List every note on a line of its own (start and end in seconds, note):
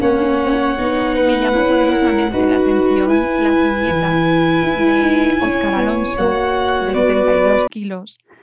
0.00 0.77 A#3
0.00 0.77 C#4
0.00 1.15 C#5
0.00 3.08 F#5
0.78 1.54 B3
0.78 1.52 D#4
1.15 1.91 B4
1.52 2.31 C#4
1.52 2.29 E4
1.91 2.30 A#4
2.31 3.05 D#4
2.31 3.08 F#4
2.31 5.39 B4
3.05 3.82 E4
3.05 6.16 E4
3.05 6.15 G#5
3.87 4.62 E3
4.62 4.99 E4
4.99 5.37 D#4
5.39 5.75 C#4
5.39 6.93 C#5
5.75 6.14 B3
6.17 6.94 A#3
6.17 7.68 F#4
6.17 6.94 F#5
6.93 7.68 B3
6.93 7.68 B4
6.93 7.68 D5